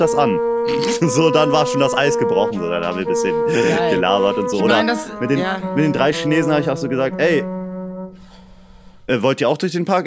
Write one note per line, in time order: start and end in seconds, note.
0.00 1.00 A#3
1.00 2.02 B3
2.02 2.53 A#3
2.53 3.04 G#3
3.04 4.03 A#3
4.03 4.54 B3
4.57 5.07 D#4
5.07 5.57 G#3
5.60 6.09 F#3
6.09 7.09 E3
7.09 8.10 F#3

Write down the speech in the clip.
das an. so, dann war schon das Eis gebrochen. So, dann haben wir ein bisschen Geil. gelabert und so. Ich Oder meine, das. mit den, ja. mit den drei Chinesen habe ich auch so gesagt, ey, äh, wollt ihr auch durch den Park?